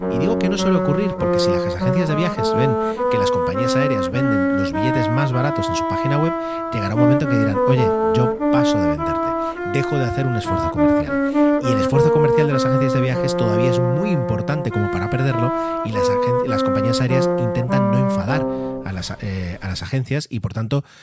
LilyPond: \new Staff \with { instrumentName = "bassoon" } { \time 4/4 \tempo 4 = 102 fis,4 fis4 f4 fis8 gis8 | a4 b4 c'4 cis'4 | dis'4 e'2~ e'8. d'16~ | d'16 cis'8 b8 a4 d'4 e'8.~ |
e'16 f'4. e'8 d'8 cis'8 d'8 c'16~ | c'16 ais4 c'4 f4.~ f16~ | f4 f'4 e'4 b4 | c'4 f4 g4 c4 | }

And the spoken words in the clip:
Y digo que no suele ocurrir porque si las agencias de viajes ven que las compañías aéreas venden los billetes más baratos en su página web, llegará un momento en que dirán, oye, yo paso de venderte, dejo de hacer un esfuerzo comercial. Y el esfuerzo comercial de las agencias de viajes todavía es muy importante como para perderlo y las, las compañías aéreas intentan no enfadar a las, eh, a las agencias y por tanto